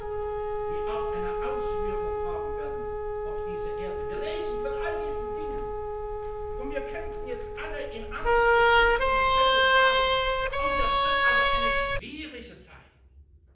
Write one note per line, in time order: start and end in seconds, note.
0.00 8.24 G#4
8.24 8.99 A#4
8.99 10.49 C5
10.51 11.99 C#5